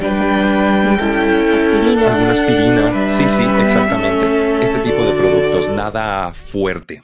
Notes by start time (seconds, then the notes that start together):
0.00 G3 D4 B4 G5
0.98 C#4 E4 A4
1.94 D4 F#5
2.90 G3 B4 E5
3.41 C#4
3.64 B3
3.87 A3 C#4 A4
4.83 D3 F#4 D5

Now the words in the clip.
vez una, una aspirina. Alguna aspirina, sí, sí, exactamente. Este tipo de productos, nada fuerte,